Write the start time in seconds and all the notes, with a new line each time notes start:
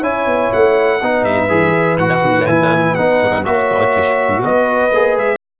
0.00 C#4 E4 C#5 G#5
0.26 B3
0.52 A3 F#5
1.01 B3 D#4 B4
1.24 E5
1.48 E3 G#4
1.97 F#4 F#5
2.21 D#3
2.46 E3 E4 G#5
2.95 B3 D#4 F#5
3.44 A#3 F#4 C#5 E5
4.40 B3 B4 D#5
4.91 A#3 G#4
5.16 G#3 E5